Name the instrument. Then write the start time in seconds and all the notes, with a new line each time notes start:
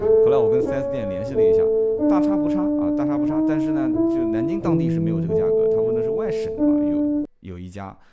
tuba
0.00 A3
0.65 C#4
1.34 A3
1.98 D4
3.28 D#4
3.94 E4
4.64 E3
5.27 A3
6.57 D4